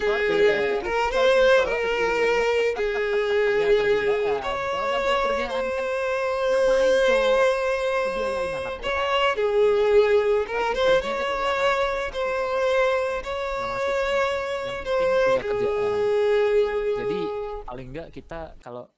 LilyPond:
\new Staff \with { instrumentName = "violin" } { \time 4/4 \tempo 4 = 109 gis'4. ais'8 c''4 ais'4~ | ais'4 gis'2. | cis''2 c''2~ | c''1 |
cis''4 gis'2 ais'8 c''8 | cis''2 c''2 | cis''2. c''4 | gis'1 | }